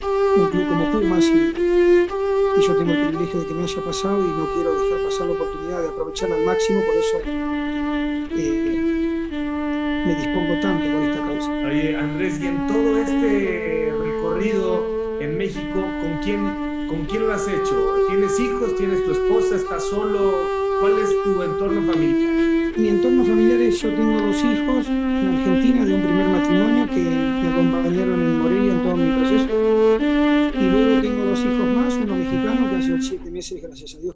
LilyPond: \new Staff \with { instrumentName = "viola" } { \time 4/4 \tempo 4 = 58 g'8 d'8 e'8 f'8 g'8. d'16 g'4~ | g'2 a'4 d'4 | e'4 d'2. | cis'4 a2 d'4~ |
d'8 g'4. fis'4 g'4~ | g'4 e'4 f'4 d'4 | c'4 d'4 c'4 b4 | c'8 a8 d'8 c'8 b4 c'4 | }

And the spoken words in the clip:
un club como Pumas, y, yo tengo el privilegio de que me haya pasado y no quiero dejar pasar la oportunidad de aprovecharla al máximo, por eso eh, me dispongo tanto por esta causa. Oye, Andrés, y en todo este recorrido en México, ¿con quién ¿Con quién lo has hecho? ¿Tienes hijos? ¿Tienes tu esposa? ¿Estás solo? ¿Cuál es tu entorno familiar? Mi entorno familiar es, yo tengo dos hijos en Argentina de un primer matrimonio que me acompañaron en Morelia en todo mi proceso. Y luego tengo dos hijos más, uno mexicano que hace siete meses, gracias a Dios,